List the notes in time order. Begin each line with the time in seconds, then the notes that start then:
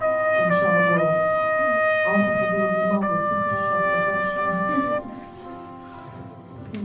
0.00 D#5
0.49 D5
0.97 D#5
3.01 D5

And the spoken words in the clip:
повышала голос. А он подходил, обнимал, говорил, все хорошо, все хорошо.